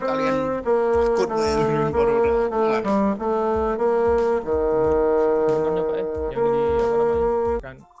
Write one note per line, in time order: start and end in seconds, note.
0.00 0.63 C4
0.64 1.27 A#3
1.28 1.91 A3
1.91 2.50 A#3
2.50 2.81 A3
2.83 3.15 G3
3.19 3.77 A3
3.77 4.40 A#3
4.44 6.34 D#3
6.34 7.60 A#3